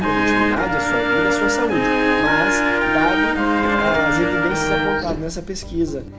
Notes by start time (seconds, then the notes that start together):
0.00 G#3 D#4 C5 G#5
0.57 A#3 D4 A#4 F5
1.69 C4 D#4 G#4 G#5
2.26 D4 F4 A#4
2.80 D#4 G5
3.08 D#4
3.35 G#3 C5 F5
3.66 D4
3.80 C4
3.92 A#3 D4 A#4
4.48 D#3 A#3 G5